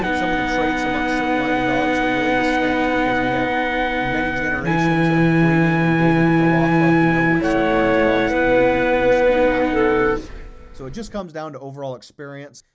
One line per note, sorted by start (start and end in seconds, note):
0.00 4.62 B3
0.00 4.63 D#4
0.00 7.38 B4
0.00 4.64 F#5
4.62 7.39 E3
4.62 9.27 E4
4.62 7.42 G#5
7.40 8.31 A3
7.40 8.30 C#5
7.40 10.19 F#5
8.30 10.16 B3
8.30 9.68 B4
9.28 10.20 D#4
9.72 10.18 A4